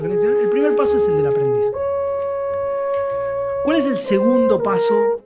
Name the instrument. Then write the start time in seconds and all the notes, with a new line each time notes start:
horn
0.00 G#4
1.73 C#5
4.05 C5
4.59 A#4